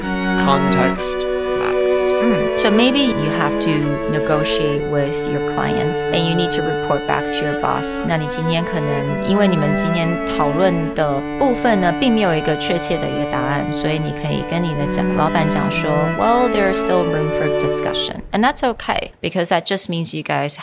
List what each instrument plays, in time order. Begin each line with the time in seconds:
0.00 cello F#3, viola C#4, violin A#4 F#5
0.49 violin E5
0.95 cello B3, viola F#4, violin B4 D5
2.39 cello A3
2.87 cello G#3, viola E4
3.80 cello A3, violin A4 C#5
4.78 cello D3, viola D4, violin F#5
7.15 cello D4
7.60 cello C#4
8.11 cello B3, violin B4
8.56 cello A3
9.07 cello G3, violin E5
10.00 cello A3, viola C#4, violin A4
10.96 cello D3, viola D4, violin F#5
14.28 violin B4
14.78 cello F#3
15.23 cello G3, violin E5
15.72 cello E3
16.19 cello A3, viola C#4, violin A4
16.89 violin D5
17.15 cello D3, viola F#4